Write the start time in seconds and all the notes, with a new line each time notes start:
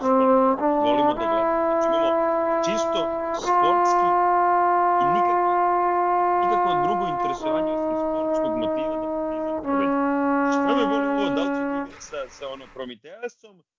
0.00 C4
0.59 D4
1.15 E4
3.43 F4
7.39 D#4
9.63 C#4